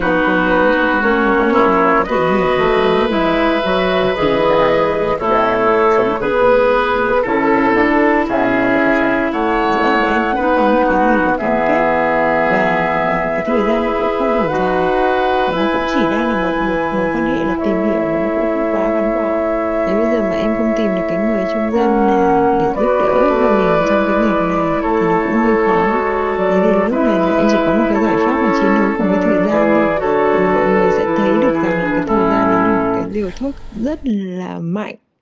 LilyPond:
<<
  \new Staff \with { instrumentName = "flute" } { \time 4/4 \tempo 4 = 58 b'4 cis''4 dis''4 e''4 | dis''4 cis''4 b'4 a'4 | e''4 fis''2 e''4~ | e''2 fis''4 gis''4~ |
gis''4 e''2.~ | e''4 fis''4 d''2 | cis''4. d''8 e''4 cis''4 | d''4 cis''8 b'4. a'4 | }
  \new Staff \with { instrumentName = "oboe" } { \time 4/4 fis'4. e'8 b'2~ | b'4 e'4 b'4 a'4 | gis'4 cis''4 b'8 fis'8 gis'4~ | gis'4 b'2.~ |
b'4 cis''2.~ | cis''2 b'2 | a'2 b'4 a'4~ | a'8 gis'8 a'4. gis'8 e'4 | }
  \new Staff \with { instrumentName = "clarinet" } { \time 4/4 dis'4 cis'4 fis'4 e'8 fis'8 | gis'4 a'4 gis'4 e'4~ | e'2 dis'4 b4~ | b4 gis'4 fis'4 e'4~ |
e'1~ | e'4 cis'4 fis'4 e'4~ | e'4 fis'4 e'2 | d'8 e'8 fis'4 e'8. d'16 cis'4 | }
  \new Staff \with { instrumentName = "bassoon" } { \time 4/4 b4 ais4 b8 a8 gis8 fis8 | e4 a4 b4 cis'8 d'8 | cis'4 a4 b4 e4~ | e4 e'4 dis'4 e'4 |
e4 a2.~ | a4 ais4 b8 a8 gis4 | a4 gis8 fis8 gis4 a8 cis'8 | fis8 e8 d4 e4 a,4 | }
>>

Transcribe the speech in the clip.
làm cầu nối cho cái mối quan hệ này và có thể hiểu được cái vấn đề này không? Em không nghĩ ra ai cả bởi vì thực ra em sống không cùng một chỗ cho nên là xa nhau rất là xa. Giữa hai bọn em không có một cái gì về cam kết và và cái thời gian nó cũng không đủ dài. Và nó cũng chỉ đang là một, một mối quan hệ là tìm hiểu và nó cũng không quá gắn bó Thế bây giờ mà em không tìm được cái người trung gian nào để giúp đỡ cho mình trong cái việc này thì nó cũng hơi khó. Thế thì lúc này là em chỉ có một cái giải pháp là chiến đấu cùng với thời gian thôi. Bởi vì mọi người sẽ thấy được rằng là cái thời gian nó là một cái liều thuốc rất là mạnh